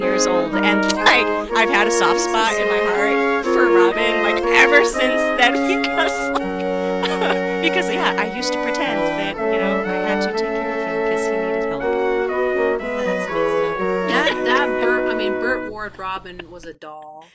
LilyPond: <<
  \new Staff \with { instrumentName = "trumpet" } { \time 4/4 \tempo 4 = 122 gis'4 ais'4 c''4 cis''4~ | cis''4 dis''4 f''4 cis''4 | dis''4 cis''4 dis''4 f''4~ | f''4 fis''2.~ |
fis''2 g''4 e''4 | fis''4 e''2. | fis''4 dis''4 e''8 dis''8 cis''4~ | cis''4 b'2. | }
  \new Staff \with { instrumentName = "viola" } { \time 4/4 dis'2 gis'4 ais'4~ | ais'4 c''4 cis''4 f'4 | c''4 ais'4 gis'2~ | gis'4 ais'2.~ |
ais'4 b'2 a'4~ | a'1 | fis'2 b'2 | ais'4 fis'2. | }
  \new Staff \with { instrumentName = "horn" } { \time 4/4 c'4 dis'2 f'4~ | f'4 gis'2 ais'4 | f'2 dis'4 cis'4~ | cis'1~ |
cis'4 d'2 cis'4 | d'4 cis'2.~ | cis'4 b8 cis'8 b4 gis'4 | fis'8 e'8 dis'2. | }
  \new Staff \with { instrumentName = "bassoon" } { \time 4/4 gis4 g4 gis4 ais4~ | ais4 gis4 cis'4 c'8 ais8 | a4 ais4 c'4 cis'4 | cis4 fis2.~ |
fis4 b4 e4 a8 g8 | fis8 g8 a2. | ais4 b8 ais8 gis8 fis8 e4 | fis4 b,2. | }
>>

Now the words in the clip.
years old. And like, I've had a soft spot so in my heart happy. for Robin, like, ever Oh since then because, like, because, yeah, Yeah. I used to pretend that, you know, I had to take care of him because he needed help. That's amazing. So, That that Burt I mean Burt Ward Robin was a doll.